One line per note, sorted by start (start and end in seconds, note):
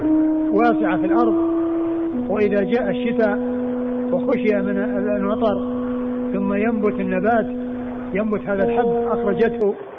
0.00 1.04 D#4
1.04 2.11 E4
2.11 8.54 B3
8.58 9.61 A#3